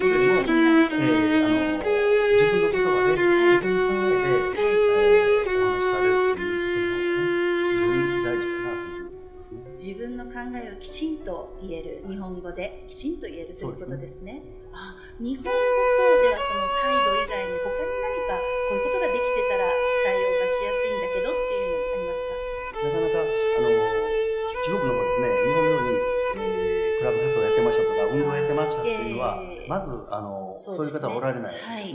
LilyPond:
\new Staff \with { instrumentName = "violin" } { \time 4/4 \tempo 4 = 66 fis'8 e'8 dis'4 gis'4 fis'8 f'8 | fis'4 gis'4 fis'4 f'4~ | f'2 fis'2~ | fis'1~ |
fis'4 b'4 cis''4 b'4~ | b'1~ | b'4 a'2 b'4~ | b'4 a'2. | }